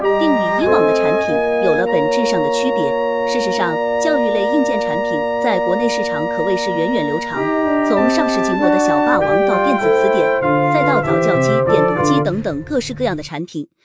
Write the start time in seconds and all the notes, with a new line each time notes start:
0.00 G3 G4 D#5 A#5
0.61 A3 C4 G#5
1.25 A#3 F4
1.85 C#5 A#5
3.70 D5
7.34 D#4 G4 D#5
7.64 D4
7.95 C4 A5
8.56 D4 F#4 D5
9.20 G3 G4 G5
9.51 F4
9.80 A3 E4 C5
10.41 D3 F4 F5
10.76 B4
11.02 E3 G4 C5 E5
11.34 C3
11.66 F3 A4 D5
11.95 D3 F4 B4
12.13 A4